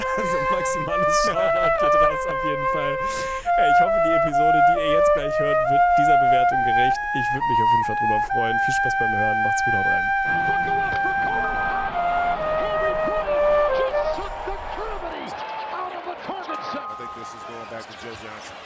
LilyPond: \new Staff \with { instrumentName = "flute" } { \time 4/4 \tempo 4 = 136 c''2 d''4 e''4 | d''8. c''2. f''16~ | f''8. e''4 f''4 d''4 dis''16~ | dis''8. f''2 g''4 gis''16~ |
gis''8. ais''4 gis''4 g''4~ g''16~ | g''1~ | g''2. f''4 | dis''2 d''4 c''8 d''16 dis''16 | }